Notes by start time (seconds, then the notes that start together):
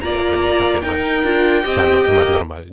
0.00 A#3 F4 D5 A#5
0.81 D#4 A#4 G5
1.23 D4 F4
1.63 C4 G4 D#5
2.05 A#3